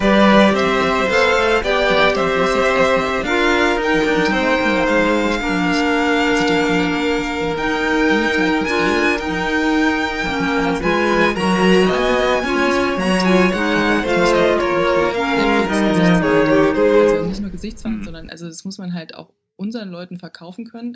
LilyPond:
<<
  \new Staff \with { instrumentName = "violin" } { \time 4/4 \tempo 4 = 111 d''4 e''4 f''4 g''4 | e''2 f''4 g''4~ | g''4 f''2.~ | f''2 g''2 |
gis''4 g''2. | gis''4 ais''4 gis''2 | ais''8 gis''8 fis''4 f''8 dis''8 cis''4 | f''4 dis''4 cis''4 c''4 | }
  \new Staff \with { instrumentName = "violin" } { \time 4/4 b'4 c''2 d''4 | c''2 ais'2 | c''2 ais'2~ | ais'1~ |
ais'1 | b'4 ais'4 dis''4 cis''4~ | cis''2 c''4 ais'4~ | ais'2 gis'8 g'8 gis'4 | }
  \new Staff \with { instrumentName = "clarinet" } { \time 4/4 g'2 a'4 g'4~ | g'2 f'4 dis'4~ | dis'2 d'2~ | d'2 dis'2 |
f'4 dis'2 cis'4 | f'4 fis'2 f'4 | fis'8 f'8 dis'4 f'2 | cis'4 dis'2. | }
  \new Staff \with { instrumentName = "cello" } { \time 4/4 g4 c'4 b8 a8 b4 | c'2 d'4 dis'8 d'8 | c'8 ais8 gis4 ais2~ | ais2 dis'2 |
d'4 dis'2 ais4 | gis4 fis4 b4 cis'4 | fis4 gis4 a4 ais4~ | ais8 gis8 g8 f8 dis4 gis4 | }
>>